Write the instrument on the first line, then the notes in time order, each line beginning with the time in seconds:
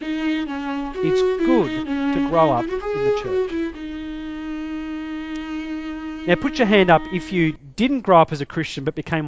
viola
0.01 D#4
0.47 C#4
0.94 F#4
1.38 E4
1.63 D#4
1.85 C#4
2.32 D#4
2.57 E4
2.68 F#4
2.80 G#4
3.24 F#4
3.50 E4
3.74 D#4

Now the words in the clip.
It's good to grow up in the church. Now, put your hand up if you didn't grow up as a Christian but became